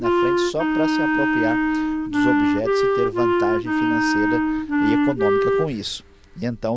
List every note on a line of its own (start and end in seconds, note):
0.00 0.51 F4
0.56 2.09 D#4
2.09 2.61 D4
2.63 3.12 G4
3.12 3.62 F4
3.62 4.65 D#4
4.66 5.16 D4
5.16 5.67 G4